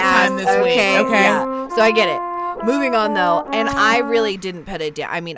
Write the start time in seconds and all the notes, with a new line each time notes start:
0.00 C4
0.42 B3
0.83 C4
1.69 F4
2.58 E4
3.02 D4
3.46 C#4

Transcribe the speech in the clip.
ass. this week, okay, okay? Yeah. So I get it. Moving on though, and I really didn't put it down. I mean,